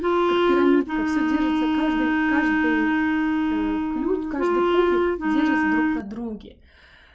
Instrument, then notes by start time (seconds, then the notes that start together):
clarinet
0.00 F4
0.86 D#4
4.37 F4
5.17 D#4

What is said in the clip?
как пирамидка. Все держится, каждый, каждый э, ключ, каждый кубик держится друг на друге.